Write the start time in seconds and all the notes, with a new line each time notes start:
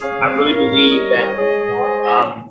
0.00 C#4 G#4 C#5 F5
0.21 C4
0.45 A#3 A#4
0.71 G#3
0.90 G3 D#5
1.36 G#3 G#4
1.80 C5